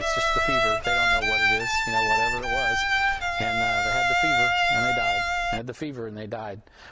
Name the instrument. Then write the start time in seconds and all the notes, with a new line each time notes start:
violin
0.00 E5
0.84 F5
1.21 G5
1.59 A5
2.42 G5
3.20 F5